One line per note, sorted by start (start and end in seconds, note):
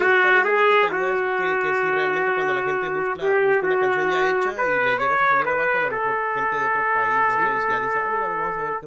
0.00 0.44 F#4
0.44 0.89 G#4
0.91 3.18 F#4
3.21 3.62 G4
3.62 4.53 F#4
4.57 4.98 B4
4.98 5.43 C#5
5.45 5.90 B4
5.91 8.83 A4